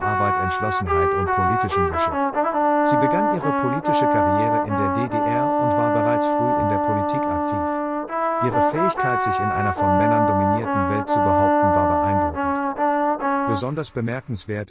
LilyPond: \new Staff \with { instrumentName = "trombone" } { \time 4/4 \tempo 4 = 141 fis'2 g'4 fis'4 | g'8 e'8 cis'8 d'16 e'16 d'2 | cis'4 d'2 cis'4 | d'1~ |
d'2. e'4 | d'8 e'8 fis'2 d'4~ | d'4 cis'4 d'2~ | d'4 cis'4 d'4 cis'4 | }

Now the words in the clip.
Arbeit, Entschlossenheit und politischem Geschick. Sie begann ihre politische Karriere in der DDR und war bereits früh in der Politik aktiv. Ihre Fähigkeit, sich in einer von Männern dominierten Welt zu behaupten, war beeindruckend. Besonders bemerkenswert